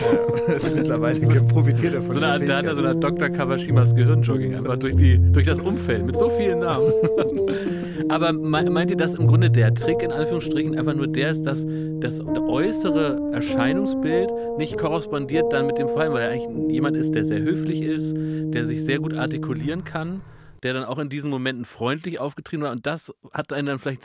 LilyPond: \new Staff \with { instrumentName = "tuba" } { \time 4/4 \tempo 4 = 98 ais4 dis4 ais,4 f4~ | f8 e8 f4 ais,4 c4 | f,4 f4 ais4 a4 | g8 f8 dis4 f4 ais,4 |
ais4 dis2. | dis'4 d'4 c'4 ais4 | gis4 ais2 dis4~ | dis1 | }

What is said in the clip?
Ja, das ist mittlerweile profitiert er von So eine, Art- dieser da hat er so eine Dr. Kawashimas Gehirnjogging, einfach durch, die, durch das Umfeld mit so vielen Namen. Aber me- meint ihr, dass im Grunde der Trick in Anführungsstrichen einfach nur der ist, dass das äußere Erscheinungsbild nicht korrespondiert dann mit dem Fall, weil er eigentlich jemand ist, der sehr höflich ist, der sich sehr gut artikulieren kann, der dann auch in diesen Momenten freundlich aufgetrieben war und das hat einen dann vielleicht